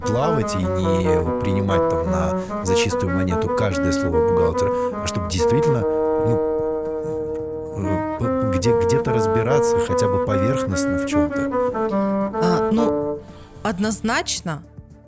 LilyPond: \new Staff \with { instrumentName = "bassoon" } { \time 4/4 \tempo 4 = 146 b8 a8 gis8 fis8 e8 dis8 b,4 | e4 fis4 gis8 ais8 b8 cis'8 | a8 b8 cis'4 ais4 b4 | gis4 ais4 dis2~ |
dis2. dis'4 | c'4 ais4 a4 ais4 | b4 c'4 cis'4 d'8 cis'8 | b8 a8 g4 a4 d4 | }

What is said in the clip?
плавать и не принимать там на за чистую монету каждое слово бухгалтера, а чтобы действительно, ну, э, где, где-то разбираться, хотя бы поверхностно в чем-то. А, ну, однозначно